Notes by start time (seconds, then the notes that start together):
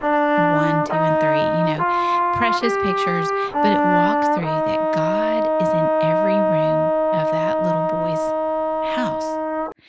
0.01 D4
0.91 D#4
1.78 F4
2.61 G4
3.53 D4
4.42 D#4